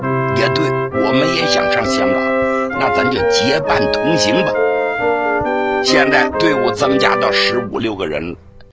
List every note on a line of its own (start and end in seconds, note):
0.00 0.90 C3
0.00 0.91 E4
0.00 0.92 G4
0.00 0.92 C5
0.91 1.36 C4
0.91 2.71 G4
0.91 1.37 C5
0.91 1.38 E5
1.36 1.81 B3
1.36 1.84 D5
1.36 1.82 G5
1.82 2.72 C4
1.82 2.73 C5
1.82 2.69 E5
2.69 2.94 C#4
2.69 3.15 F4
2.69 3.18 G#4
2.69 3.14 F5
2.94 3.17 C4
3.15 3.64 A#3
3.15 3.60 A#4
3.15 4.04 C#5
3.15 3.62 G5
3.63 4.54 G#3
3.63 4.98 D#4
3.63 4.53 G#5
4.04 4.95 C5
4.53 4.99 A3
4.53 5.44 F5
4.97 5.43 A#3
4.97 5.85 D4
4.97 5.20 A#4
5.21 5.43 G#4
5.43 5.87 B3
5.43 6.32 G4
5.43 5.86 G5
5.85 6.08 C4
5.85 6.32 C4
5.85 6.32 D#5
6.11 6.31 D4
6.31 6.78 G#3
6.31 6.53 D#4
6.31 6.77 C5
6.31 6.78 C5
6.53 6.76 F4
6.79 7.71 G3
6.79 7.71 G4
6.79 7.70 B4
6.79 7.69 D5